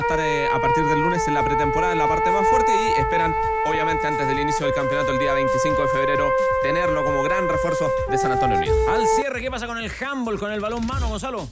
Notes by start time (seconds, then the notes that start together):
0.00 A#4
1.14 A4
4.61 C5
8.07 G4
8.65 A4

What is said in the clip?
estar eh, a partir del lunes en la pretemporada en la parte más fuerte y esperan, obviamente, antes del inicio del campeonato el día 25 de febrero, tenerlo como gran refuerzo de San Antonio Unido. Al cierre, ¿qué pasa con el handball, con el balón mano, Gonzalo?